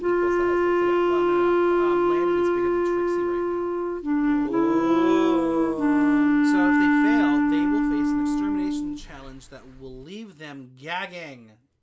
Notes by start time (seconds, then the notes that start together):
0.00 F4
4.02 D4
4.49 E4
5.76 D4